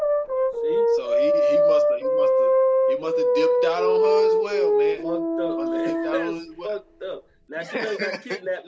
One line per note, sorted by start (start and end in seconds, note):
0.00 0.25 D5
0.27 0.52 C5
0.53 1.02 A#4
1.04 2.00 D5
2.00 3.00 C5
3.01 3.75 B4
3.75 4.47 A4
4.47 4.97 G#4
4.97 6.46 E4